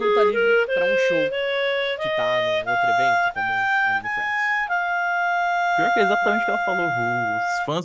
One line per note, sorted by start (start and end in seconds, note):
0.00 0.33 G#4
0.33 0.66 A#4
0.67 1.31 C5
1.31 1.98 C#5
1.98 2.64 D#5
2.65 3.32 F5
3.35 4.01 G5
4.02 4.68 G#5
4.68 7.68 F5